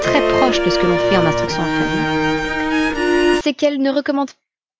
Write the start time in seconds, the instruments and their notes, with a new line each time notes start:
0.00 cello A3, viola F4, violin C5 D#5
0.51 cello A#3, violin A#4 D5
1.00 cello A#2
1.48 cello D#3, viola D#4, violin G5
2.44 cello D#4
2.69 violin G#5
2.93 cello D4, viola F4, violin A#5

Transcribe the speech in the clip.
très proche de ce que l'on fait en instruction en famille, c'est qu'elle ne recommande